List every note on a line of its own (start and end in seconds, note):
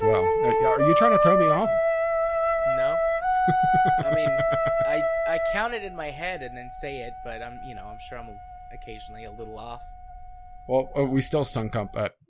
0.00 0.77 A4
0.77 1.57 D5
1.63 3.21 E5
3.21 4.01 F#5
4.02 5.62 E5
5.62 12.01 F#5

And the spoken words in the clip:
well. Uh, are you trying to throw me off? No. I mean, I I count it in my head and then say it, but I'm you know I'm sure I'm occasionally a little off. Well, uh, we still sunk up uh,